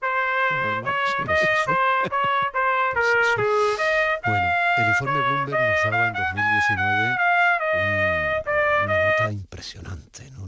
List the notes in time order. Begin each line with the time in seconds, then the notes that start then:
0.02 C5
0.84 C#5
1.27 D#5
1.67 C5
2.10 C#5
2.54 C5
2.95 A#4
3.37 G#4
3.77 D#5
4.23 F5
5.05 C#5
5.51 D#5
5.91 F5
6.14 F#5
6.36 G#5
6.77 F#5
7.18 F5
7.59 D#5
8.46 D5
8.87 D#5